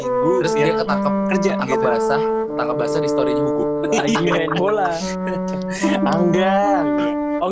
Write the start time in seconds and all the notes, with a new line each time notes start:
0.00 B3
0.42 A3
0.86 G3
1.66 A3
2.46 D3
5.00 F#3
5.79 G3
6.61 D4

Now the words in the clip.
Minggu Terus dia ketangkep kerja ketangkep gitu? basah, ketangkep basah di story-nya Hugo. Lagi main bola. Angga, Angga. Oh